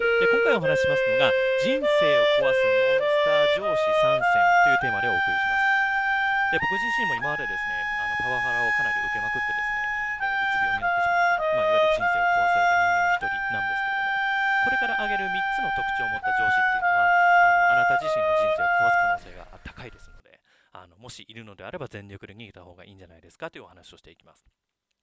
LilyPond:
\new Staff \with { instrumentName = "clarinet" } { \time 4/4 \tempo 4 = 100 ais'4 c''2 d''4 | c''4 d''4 dis''4 f''4 | g''2. ais''4 | gis''1~ |
gis''4 g''4 f''4 dis''4 | f''2 g''2~ | g''2. fis''4 | f''2 dis''4 f''4 | }